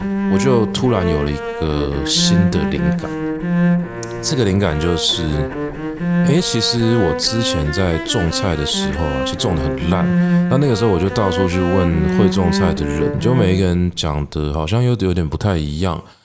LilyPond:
\new Staff \with { instrumentName = "cello" } { \time 4/4 \tempo 4 = 141 g2 a4 ais4 | d8 dis8 f4 g8 f8 dis4 | f4 ais,2 ais4 | ais,8 c8 d8 dis8 f4 ais4 |
b4 c'4 f'8 e'8 d'8 c'8 | ais8 g8 c'4 c4 f4~ | f4 ais4 b4 c'4 | fis4 g4 d4 e4 | }